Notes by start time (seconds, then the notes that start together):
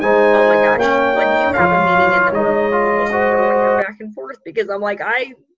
0.00 G#3 D#4 C5 G#5
0.75 A#3 C#4 C#5 G5
1.14 D#4
1.53 F3 F4 F5
1.95 F#3
2.31 G#3 D#4 D#5
2.71 F4
3.10 F#4 C5